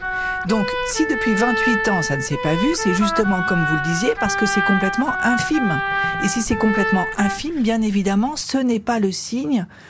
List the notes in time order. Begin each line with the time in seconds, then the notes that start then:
0.00 F#4
0.48 B4
0.94 A4
2.30 B4
2.77 A4
2.99 E4
3.22 F#4
4.16 G4
5.05 F#4
5.52 G4
6.49 A4
7.16 G4